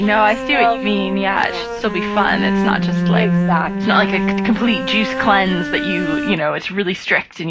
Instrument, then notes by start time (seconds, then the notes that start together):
cello
0.00 C4
1.37 A#3
1.83 G#3
2.29 G3
2.74 F3
3.65 G3
4.54 C4
5.47 D4